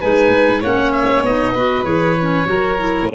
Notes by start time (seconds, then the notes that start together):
0.00 G#3 D#4 B4 G#5
0.61 A#3 C#4 C#5 F#5
0.91 E5
1.22 B3 D#4 D#5
1.54 F#4 B4
1.84 E3 G#4 C#5
2.21 C#4
2.45 F#3 F#4 A#4
2.78 E4